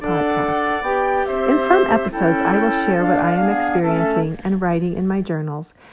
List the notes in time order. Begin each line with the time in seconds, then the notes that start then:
0.00 D4 A4 D5 F#5
0.81 B3 G4 G5
1.25 C4 C5 E5
2.10 C#4 E4 A4 G5
2.96 D4 F5
3.40 B3 G#4
3.82 A3 C#4 A4 E5